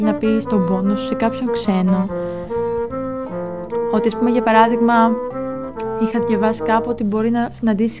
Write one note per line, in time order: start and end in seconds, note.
0.00 0.20 D4
0.22 0.42 C#4
0.44 0.83 B3
0.83 1.44 C4
1.45 1.63 A#3
1.63 1.83 G#3
1.85 2.05 G3
2.07 2.47 F3
2.47 2.88 A#3
2.88 3.28 C4
3.28 3.69 F3
3.69 4.10 A#3
4.10 4.50 A3
4.50 4.91 A#3
4.91 5.31 B3
5.31 5.72 C4
5.74 6.14 A3
6.14 6.54 A#3
6.58 6.99 D#3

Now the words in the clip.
να πεις τον πόνο σου σε κάποιον ξένο. Ότι ας πούμε για παράδειγμα είχα διαβάσει κάπου ότι μπορεί να συναντήσεις